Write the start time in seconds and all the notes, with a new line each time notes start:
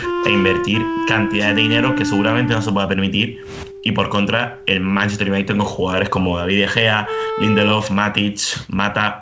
0.02 F4
0.70 E4
1.42 D4
2.81 G4
7.05 A4